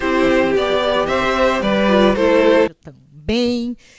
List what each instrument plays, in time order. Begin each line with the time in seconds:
0.00 cello C4, viola E4, violin G4 C5
0.55 cello B3, viola G4, violin D5
1.06 cello C4, violin C5 E5
1.61 cello G3, violin B4 D5
1.88 viola F4
2.15 cello A3, viola E4, violin A4 C5